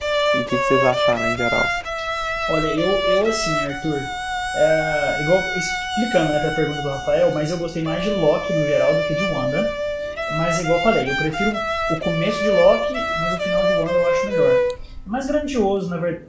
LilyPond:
\new Staff \with { instrumentName = "violin" } { \time 4/4 \tempo 4 = 130 d''4 cis''4 d''8 e''8 f''4 | e''2 d''4 e''4 | fis''1~ | fis''1~ |
fis''4 d''2.~ | d''2 e''4 f''4 | g''8 f''8 e''4 d''2 | e''4 d''4 c''4 b'4 | }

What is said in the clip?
E o que, que, vocês acharam em geral? Olha, eu, eu assim, Arthur, é, igual explicando né, pra pergunta do Rafael, mas eu gostei mais de Loki no geral do que de Wanda. Mas igual eu falei, eu prefiro o começo de Loki, mas o final de Wanda eu acho melhor. É mais grandioso, na verdade.